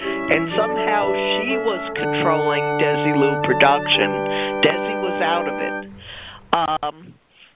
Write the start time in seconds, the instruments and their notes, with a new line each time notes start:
0.00 tuba G3, trombone C#4, horn E4, trumpet E5
0.27 tuba E3
0.49 tuba F#3, trombone D4, horn A4, trumpet D5
0.76 trumpet E5
0.99 tuba G3, horn B4
1.48 tuba A3, trombone C#4, horn A4
1.95 tuba D3, trombone D4, trumpet F#5
3.42 tuba F#3, trumpet A5
3.91 tuba G3, horn B4, trumpet G5